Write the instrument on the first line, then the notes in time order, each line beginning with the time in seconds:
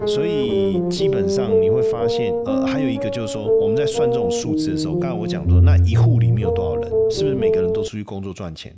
tuba
0.00 G#3
0.48 G3
0.72 F3
0.98 G3
1.47 A3
1.99 A#3
2.46 C4
2.94 C#4
3.44 A3
3.94 A#3
4.43 D#3
4.91 F3
5.43 F2
5.91 A#2
6.42 A#3
6.90 A3
7.16 G3
7.38 A3